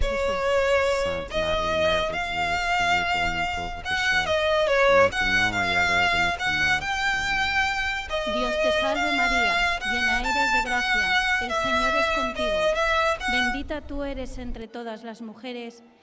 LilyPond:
\new Staff \with { instrumentName = "violin" } { \time 4/4 \tempo 4 = 141 cis''2. dis''4~ | dis''4 f''2.~ | f''4 fis''4 dis''4 cis''4 | fis''4 f''2 fis''4 |
g''2. dis''4~ | dis''4 f''2 fis''4 | a''4 fis''2 e''4~ | e''4 dis''4 e''4 fis''4 | }